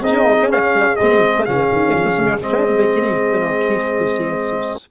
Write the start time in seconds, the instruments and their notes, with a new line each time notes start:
0.00 tuba C4, trombone D#4, horn G#4, trumpet D#5
0.48 tuba C#4, trombone C#4, trumpet F5
0.96 tuba G#3, trombone C4, trumpet D#5
1.44 tuba C#3, trombone C#4, trumpet F5
1.72 tuba D#3
1.94 tuba F3
2.17 tuba C#3
2.41 tuba G#3, trombone C4, trumpet D#5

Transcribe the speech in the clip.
jagar efter att gripa det eftersom jag själv är gripen av Kristus Jesus.